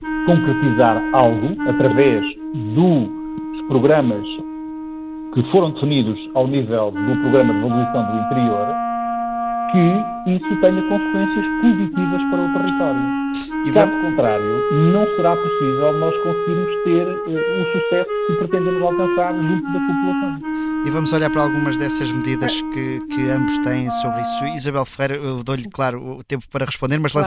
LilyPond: \new Staff \with { instrumentName = "clarinet" } { \time 4/4 \tempo 4 = 78 dis'2 d'4 dis'4~ | dis'1~ | dis'4 d'4 ais2~ | ais4. dis'2 cis'8~ |
cis'4. dis'4 gis'4.~ | gis'2~ gis'8 ais'4 gis'8 | fis'8 f'8 dis'8 cis'4 dis'4.~ | dis'2 d'4 ais4 | }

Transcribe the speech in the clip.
concretizar algo através dos programas que foram definidos ao nível do programa de valorização do interior, que isso tenha consequências positivas para o território. E Caso vamos... contrário, não será possível nós conseguirmos ter uh, o sucesso que pretendemos alcançar junto das populações. E vamos olhar para algumas dessas medidas é. que, que ambos têm sobre isso. Isabel Ferreira, eu dou-lhe, claro, o tempo para responder, mas claro.